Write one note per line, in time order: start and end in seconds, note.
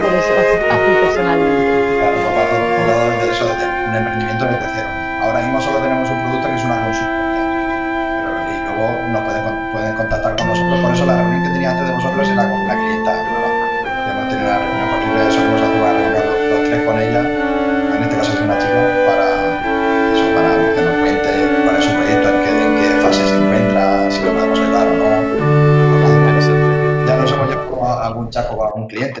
0.00 1.16 G#3
0.00 0.56 G#4
0.00 0.59 C5
0.00 1.15 D#5
0.56 1.14 F#4
0.56 1.13 A#4
1.13 2.31 C#4
1.13 4.60 F4
1.13 2.29 G#4
1.13 3.46 F5
2.31 3.44 A#3
2.31 3.47 C#5
3.44 10.36 C4
3.44 14.72 C5
3.44 10.38 G5
4.63 10.38 E4
10.38 12.10 F3
10.38 14.39 F4
10.38 13.84 A5
12.10 12.68 G3
12.69 13.26 A3
13.27 13.84 A#3
13.84 15.00 C4
13.84 16.15 G5
14.39 16.12 E4
14.72 15.00 A#4
15.00 16.16 C#4
15.00 18.47 A4
16.14 19.60 D4
16.14 17.34 D4
16.14 18.48 F#5
17.34 18.47 C#4
18.47 19.61 B3
18.47 19.61 B4
18.47 20.76 G5
19.61 20.75 C#4
19.61 20.75 E4
19.61 21.92 A4
20.75 24.21 D4
20.75 21.33 D4
20.75 23.07 F#5
21.37 21.93 C#4
21.92 22.47 B3
21.92 24.22 B4
22.47 23.05 A3
23.07 24.23 G3
23.07 25.39 E5
24.21 25.39 A3
24.21 25.37 C#4
24.21 27.71 A4
25.38 27.69 D3
25.38 27.69 F#4
25.38 27.70 D5